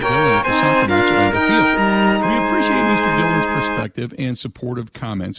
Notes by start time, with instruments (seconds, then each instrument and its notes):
0.00 cello A#3, saxophone A#4, trumpet C#5, violin G5
0.43 cello C4, saxophone D#4, trumpet C5, violin G#5
0.86 cello D4, saxophone F4, trumpet A#4, violin F5
1.30 saxophone D#4, cello D#4, violin G5
1.76 cello G3, violin A#5
2.20 cello G#3, trumpet C5, violin G#5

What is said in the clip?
Dillon at the soccer match at Lambeau Field. We appreciate Mr. Dillon's perspective and supportive comments.